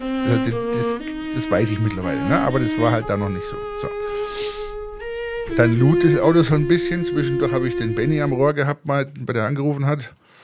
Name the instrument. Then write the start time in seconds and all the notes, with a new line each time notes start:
viola
0.00 C4
0.51 A#3
1.00 D#4
2.02 C#4
2.49 D#4
3.01 G#4
5.00 A#4
5.49 E4
5.76 F4
6.22 E4
6.51 F4